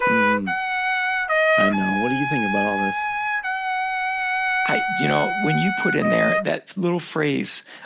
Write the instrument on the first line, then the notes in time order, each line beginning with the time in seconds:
trumpet
0.00 B4
0.46 F#5
1.28 D#5
1.72 G#5
3.43 F#5
6.01 D#5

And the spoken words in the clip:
Mm, I know. What do you think about all this? I, you know, when you put in there that little phrase,